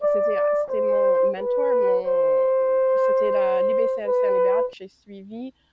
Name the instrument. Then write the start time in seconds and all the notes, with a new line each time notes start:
horn
0.00 D5
0.68 C5
1.37 B4
2.04 C5
4.04 B4